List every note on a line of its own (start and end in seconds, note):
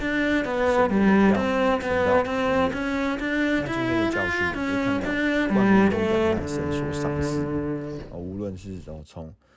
0.00 0.45 D4
0.45 0.90 B3
0.90 1.35 G3
1.35 1.80 C4
1.81 2.25 B3
2.25 2.71 C4
2.73 3.19 C#4
3.19 3.65 D4
3.67 4.12 E4
4.12 4.54 F4
4.54 5.00 C#4
5.04 5.49 D4
5.49 5.91 G3
5.91 6.37 A3
6.38 7.98 D3